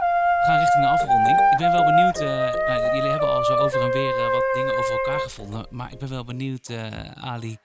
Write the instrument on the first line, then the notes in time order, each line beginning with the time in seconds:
flute
0.00 F5
1.07 G5
1.60 F5
2.14 D#5
3.18 D5
3.72 C5